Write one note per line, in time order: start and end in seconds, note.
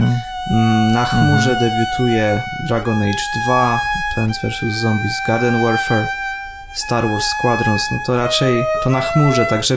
0.00 2.84 F#5
2.84 4.27 G#5
4.28 6.78 G5
6.80 8.21 G#5
8.21 8.91 D#5
8.91 9.62 E5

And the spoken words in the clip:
nie. Mm, na chmurze mhm. debiutuje Dragon Age 2, Plants vs. Zombies Garden Warfare, Star Wars Squadrons, no to raczej to na chmurze, także